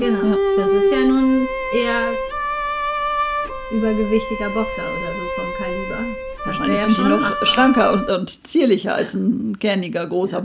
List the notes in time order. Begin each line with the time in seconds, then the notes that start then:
0.00 G4
1.16 C5
2.30 D5
3.48 C5
6.37 D5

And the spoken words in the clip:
Genau. Ja. Das ist ja nun eher übergewichtiger Boxer oder so vom Kaliber. Wahrscheinlich sind die noch machbar. schlanker und, und zierlicher als ein kerniger, großer ja.